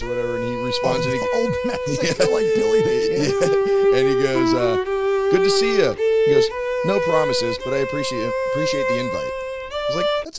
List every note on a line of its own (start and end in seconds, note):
0.00 2.16 B4
2.17 3.25 A4
3.27 4.34 G4
4.34 4.59 E4
4.59 4.85 F#4
4.85 5.93 G4
5.97 6.49 A4
6.49 7.57 B4
7.59 9.70 C5
9.70 10.24 D5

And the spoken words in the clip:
or whatever." And he responds, Old, and he, old Mexico, like Billy the Kid. yeah. and he goes, uh, "Good to see you." He goes, "No promises, but I appreciate appreciate the invite." I was like, "That's